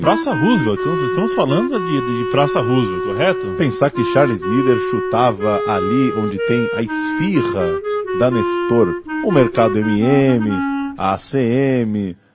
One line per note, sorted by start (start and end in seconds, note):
0.00 0.24 E4
0.26 0.72 D#4
0.72 1.45 F#4
1.45 1.70 F4
1.70 3.89 F#4
3.92 4.38 F4
4.38 5.35 F#4
5.37 6.34 G#4
6.34 6.83 A#4
6.84 7.31 D#4
7.31 7.55 F4
7.57 7.81 G4
7.81 8.04 G#4
8.04 8.28 F#4
8.28 9.01 F4
9.05 9.26 D#4
9.26 9.51 F4
9.51 9.76 F#4
9.77 9.97 D#4
9.97 10.22 C4
10.23 10.35 C#4
10.38 10.45 D#4
10.45 10.94 C#4